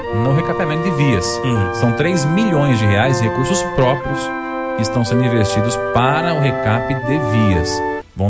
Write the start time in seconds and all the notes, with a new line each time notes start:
0.00 A#3 F4 D5 A#5
1.54 G5
2.03 C4 E4 C5
2.99 F3 F4 A5
4.02 C4 E4 G5
5.03 B3 G4 D5
5.99 C4 E5 A5
7.01 D4 F#4 D5
7.51 A4